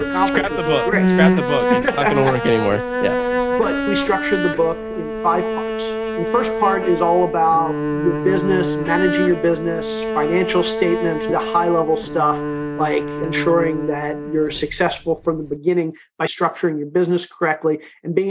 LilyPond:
\new Staff \with { instrumentName = "cello" } { \time 4/4 \tempo 4 = 132 cis'4 ais4 fis4 b4 | ais8 gis8 ais4 b2 | cis'4 d'4 a2~ | a1~ |
a8 d2. d'8~ | d'8 a2.~ a8~ | a2~ a8 d4.~ | d1 | }